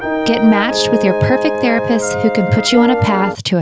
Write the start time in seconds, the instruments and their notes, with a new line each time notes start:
0.00 trombone D#4, tuba D#4, horn A#4, trumpet G5
0.68 tuba G#3, horn C5, trumpet G#5
2.01 trumpet F5
2.70 tuba A#3, trombone D4, horn A#4
3.07 horn G#4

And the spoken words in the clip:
Get matched with your perfect therapist who can put you on a path to a